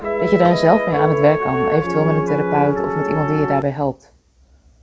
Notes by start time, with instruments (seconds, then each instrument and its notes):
0.00 tuba G#3, trombone E4, horn B4, trumpet E5
0.49 trumpet D#5
0.92 tuba A3, trumpet C#5
1.39 trombone F#4, horn A4
1.82 tuba F3, trombone C#4, horn G#4
2.27 trumpet B4
2.75 tuba F#3, trumpet A4
3.20 horn F#4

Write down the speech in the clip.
dat je daar zelf mee aan het werk kan, eventueel met een therapeut of met iemand die je daarbij helpt.